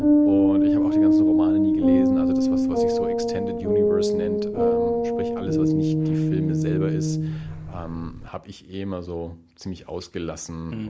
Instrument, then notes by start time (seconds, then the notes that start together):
tuba
0.00 D4
0.88 D#4
1.81 C4
2.73 A#3
3.63 G#3
4.56 A#3
5.45 D#3